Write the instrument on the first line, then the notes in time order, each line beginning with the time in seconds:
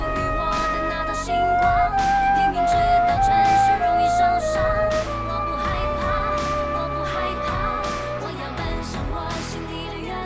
flute
0.00 D#5
1.26 F5
1.90 G5
2.53 F5
3.15 G5
3.78 F5
4.40 D#5
5.05 D5